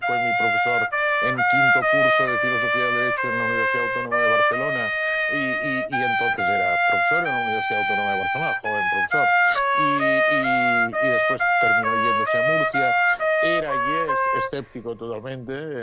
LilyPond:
\new Staff \with { instrumentName = "trumpet" } { \time 4/4 \tempo 4 = 132 f''2 d''4 f''4 | dis''4 d''2 c''4~ | c''4 d''4 dis''2~ | dis''4 g''4 f''2 |
g''2. gis''4 | f''4 cis''4 dis''4 f''4 | dis''4 f''4 cis''4 dis''4 | f''4 dis''4 cis''4 c''4 | }